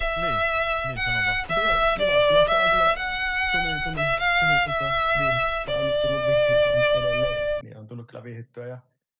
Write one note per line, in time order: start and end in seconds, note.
0.00 0.95 E5
0.95 1.44 F#5
1.49 1.98 E5
1.99 2.47 D5
2.47 2.96 E5
2.96 3.94 F#5
3.96 4.19 E5
4.19 4.67 F5
4.67 5.66 E5
5.67 7.61 D5